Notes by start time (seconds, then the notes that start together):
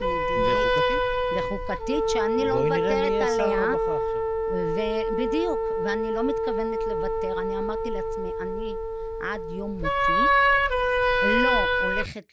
0.00 B4
1.79 A4
9.83 C#5
10.69 B4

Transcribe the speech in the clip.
מדינית. וחוקתית. וחוקתית, שאני לא בואי נראה מוותרת מי יהיה שר עליה. הרווחה עכשיו. ובדיוק, ואני לא מתכוונת לוותר. אני אמרתי לעצמי, אני עד יום מותי לא הולכת